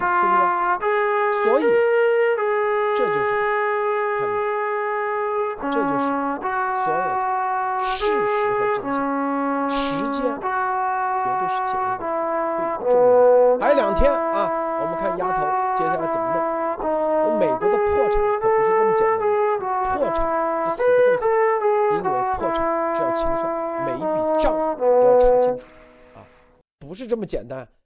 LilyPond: \new Staff \with { instrumentName = "trombone" } { \time 4/4 \tempo 4 = 75 f'4 gis'4 ais'4 gis'4~ | gis'2. cis'4 | fis'2 gis'4 cis'4~ | cis'4 fis'2 e'4 |
b4 e'2 fis'4 | e'4 dis'4 gis'4 a'4 | gis'8 fis'8 e'4 b'8 a'8 gis'8 fis'8 | e'2 dis'4 b4 | }